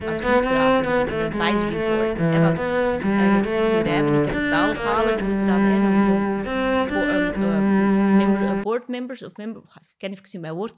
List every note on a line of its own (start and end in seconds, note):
0.00 0.22 A3
0.22 0.43 B3
0.43 0.84 C4
0.84 1.06 B3
1.10 1.31 A3
1.32 1.72 G#3
1.72 2.15 A3
2.18 2.56 E3
2.56 2.99 B3
3.02 3.44 G3
3.44 3.85 A3
3.85 4.28 D3
4.32 4.75 D4
4.75 4.95 A#3
4.95 5.17 A3
5.21 6.45 G3
6.45 6.88 C4
6.89 7.32 D4
7.35 8.64 G3